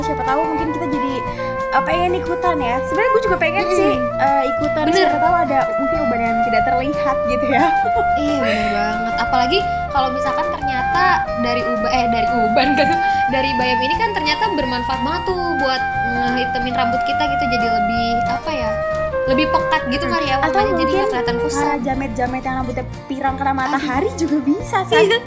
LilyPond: \new Staff \with { instrumentName = "flute" } { \time 4/4 \tempo 4 = 88 a'4 b'4 c''4 b'4 | c''4 d''4 e''4 f''4 | e''4 f''4 d''4 g''8 f''8 | e''8 f''2 d''4 g''8~ |
g''8 dis''4 f''4 g''4 a''8~ | a''8 ais''2 g''4.~ | g''8 f''2~ f''8 dis''4 | c''4 cis''4 c''4 ais'4 | }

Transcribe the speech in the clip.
Siapa tahu mungkin kita jadi eh, pengen ikutan ya. Sebenarnya gue juga pengen sih eh, ikutan. Bener. Siapa tahu ada mungkin uban yang tidak terlihat gitu ya. Iya bener banget. Apalagi kalau misalkan ternyata dari uban eh dari uban kan dari bayam ini kan ternyata bermanfaat banget tuh buat ngehitamin rambut kita gitu jadi lebih apa ya lebih pekat gitu kali ya Atau warnanya jadi nggak kelihatan Para kusam. jamet-jamet yang rambutnya pirang kena matahari juga bisa, San.